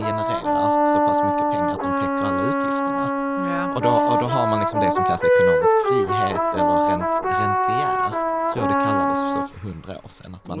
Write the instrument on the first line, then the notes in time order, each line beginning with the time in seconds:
trombone
0.00 E4
0.43 D4
1.80 C#4
3.80 D4
4.28 E4
4.73 D4
4.94 F#4
5.21 B4
5.61 A4
5.84 G4
6.07 F#4
6.34 E4
6.55 D4
6.99 E4
7.23 F#4
8.11 E4
8.59 C#4